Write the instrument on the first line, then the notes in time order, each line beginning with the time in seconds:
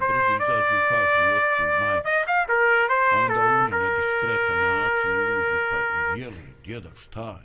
trumpet
0.00 C5
0.39 D5
2.04 D#5
2.27 F5
2.48 A#4
2.89 C5
3.28 A4
3.71 A#4